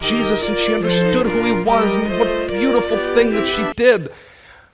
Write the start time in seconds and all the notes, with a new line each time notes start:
0.00 D#3 G4 A#4 D#5
0.40 A#3 F4 D5
0.79 F3 A4 C5
1.01 D#4
1.22 A#2 D4 F4 A#4
1.63 G3 G4 A#4 D#5
2.07 A3 F4 C5
2.47 A#3 A#4 D5
2.90 B3 G4
3.30 C4 E4 E5
3.50 B3 D4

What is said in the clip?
Jesus and she understood who he was and what beautiful thing that she did.